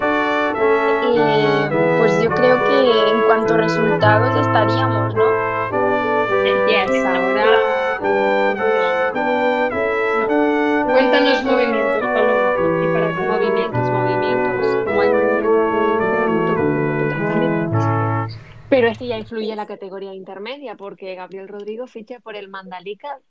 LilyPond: <<
  \new Staff \with { instrumentName = "trumpet" } { \time 4/4 \tempo 4 = 105 d''4 e''4 fis''4 e''4 | d''4 cis''4 b'4 a'4~ | a'4 c''4 d''2 | e''4 fis''4 g''4 fis''4 |
g''4 e''4 fis''4 g''4 | fis''8 e''8 d''4 cis''2 | b'2 e''8 d''8 cis''4 | d''8 cis''8 b'2 a'4 | }
  \new Staff \with { instrumentName = "horn" } { \time 4/4 a'2. gis'4 | a'8 b'8 cis''8 a'4 gis'8 e'4~ | e'4 a'4 g'8 a'8 b'4 | c''2 b'4 c''4 |
b'4 a'2 b'4 | cis''4 b'2 ais'4 | fis'2 e'2 | fis'2 e'2 | }
  \new Staff \with { instrumentName = "trombone" } { \time 4/4 fis'4 cis'4 d'8 cis'8 b4 | fis'4 e'4.~ e'16 d'16 c'4~ | c'4 e'4 d'4 g'4~ | g'4 a'4 d'4 a'4 |
d'4 e'4 d'2 | cis'4 fis'4 g'4 fis'8 e'8 | d'4. cis'8 b4 a4~ | a2 gis4 cis'4 | }
  \new Staff \with { instrumentName = "tuba" } { \time 4/4 d'4 a4 d4 e4 | fis8 gis8 a4 e4 a,4~ | a,4 a4 b4 g4 | c'4 a4 g4 a4 |
b4 cis'4 d'4 b4 | ais4 b4 e4 fis4 | b,4 b8 a8 gis4 a8 gis8 | fis8 e8 d4 e4 a,4 | }
>>